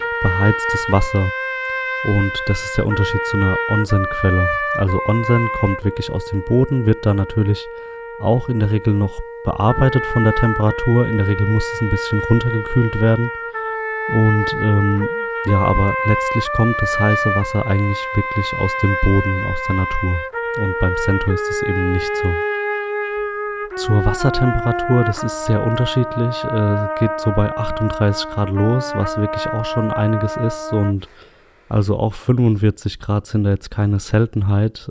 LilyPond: \new Staff \with { instrumentName = "trumpet" } { \time 4/4 \tempo 4 = 62 ais'4 c''2 ais'4 | d''4 c''4 ais'2~ | ais'2 a'4 ais'4~ | ais'2 a'4. ais'8 |
c''4 d''4 c''2~ | c''4 ais'4 gis'2~ | gis'8 fis'8 f'4 dis'2~ | dis'4. d'8 dis'2 | }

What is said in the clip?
beheiztes Wasser. Und das ist der Unterschied zu einer Onsen-Quelle. Also Onsen kommt wirklich aus dem Boden, wird da natürlich auch in der Regel noch bearbeitet von der Temperatur. In der Regel muss es ein bisschen runtergekühlt werden. Und ähm, ja, aber letztlich kommt das heiße Wasser eigentlich wirklich aus dem Boden, aus der Natur. Und beim Cento ist es eben nicht so. Zur Wassertemperatur, das ist sehr unterschiedlich. Äh, geht so bei 38 Grad los, was wirklich auch schon einiges ist. Und also auch 45 Grad sind da jetzt keine Seltenheit.